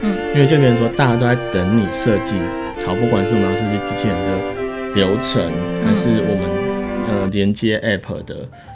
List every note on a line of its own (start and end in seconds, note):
0.00 0.48 D4
0.00 1.81 F4
0.00 0.91 A4
0.00 0.92 F5
0.48 0.94 C4
0.92 1.85 A#3
0.92 1.83 D5
0.92 2.76 G5
1.81 2.74 C4
1.81 2.72 E4
1.81 2.29 C5
2.33 2.75 A#4
2.74 3.65 D4
2.74 3.65 F4
2.74 3.64 A4
2.74 4.55 F5
3.64 4.55 B3
3.64 4.55 D4
3.64 5.46 G4
4.55 5.46 C4
4.55 6.39 C4
4.55 5.46 E5
5.46 6.37 F3
5.46 6.37 A4
5.46 7.29 D5
6.37 7.29 G3
6.37 7.29 B3
6.37 6.83 G4
6.86 7.29 F4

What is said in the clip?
嗯，因为这边说大家都在等你设计好，不管是我们要设计机器人的流程，还是我们 呃连接 App 的。